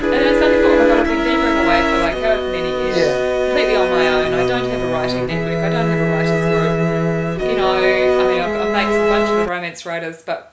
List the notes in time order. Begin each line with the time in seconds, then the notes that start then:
0.00 D4 E4 G#4 B4
1.04 C#4 A#4 E5
2.10 B3 F#4 B4 D#5
4.24 B2
5.28 E3 G#4 E5
7.36 B3 F#4 D#5
8.41 G#3 G#4 E5